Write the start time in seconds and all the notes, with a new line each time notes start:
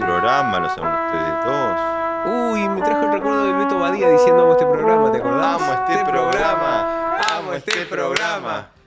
0.00 F#4
0.83 E4
2.79 D4
3.20 C#4
3.98 B3
4.80 A3
5.20 C#4
5.58 F#4
6.40 E4